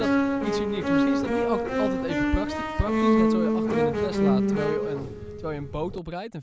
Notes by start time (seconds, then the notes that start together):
0.00 C#4
0.41 G#3
0.82 C#4
1.25 A#3
1.67 C4
2.08 D4
2.47 D#4
2.86 A3
3.72 A#3
3.93 G#3
4.13 G3
4.55 G#3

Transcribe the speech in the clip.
is dat iets unieks. Misschien is dat niet altijd even practi- praktisch. Net zo achter in een Tesla, terwijl je een, terwijl je een boot oprijdt, een